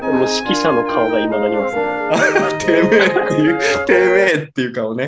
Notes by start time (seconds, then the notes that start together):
0.00 C4 D#4 G#4 G#5
0.44 D4 F4 A#4
0.85 D#4 G5
1.08 D#4
1.28 G#3 C5 F5
1.52 D4
1.61 C4
1.72 A#3 D4 A#4
1.96 G#4
2.14 D#3 D#4 G4 D#5
2.61 G#3 C5
3.02 G#4
3.42 C#4 C#5 F5
3.87 A#3 A#4 G5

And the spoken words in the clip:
もう指揮者の顔がいまだに忘れられない。てめえっていう、てめえっていう顔ね。